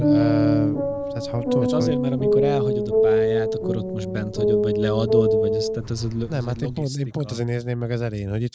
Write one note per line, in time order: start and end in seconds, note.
0.00 0.72 D4
0.75 1.46 C#4
1.46 2.18 B3
2.19 2.89 G#3
2.89 3.61 A3
3.62 4.34 F#3
4.35 5.07 G#3
5.07 5.79 A3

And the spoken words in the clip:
Uh, tehát ha tudod, Hát azért, hogy... mert amikor elhagyod a pályát, akkor ott most bent hagyod, vagy leadod, vagy ez, tehát ez, ez Nem, hát én pont, én pont azért nézném meg az elején, hogy itt